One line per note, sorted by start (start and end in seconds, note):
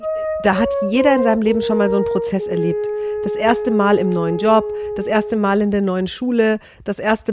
0.00 0.47 D#5
0.51 0.94 C#5
0.94 1.41 C5
1.43 2.36 A#4
2.36 5.64 G#4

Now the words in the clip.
da hat jeder in seinem Leben schon mal so einen Prozess erlebt. Das erste Mal im neuen Job, das erste Mal in der neuen Schule, das erste